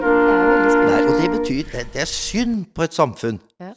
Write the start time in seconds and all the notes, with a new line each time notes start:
0.00 A#3 D4 F4 A#4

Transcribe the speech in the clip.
det er veldig Nei, skummelt. og det betyr det, det er synd på et samfunn Ja.